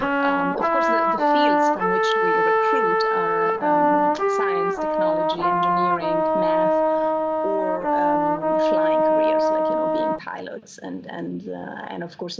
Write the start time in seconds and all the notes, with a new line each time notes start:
0.00 C#4
0.62 E4
1.18 D4
1.79 A4
3.60 D4
4.18 G4
4.77 D#4
5.41 F4
6.00 D#4
7.81 D4
8.40 D#4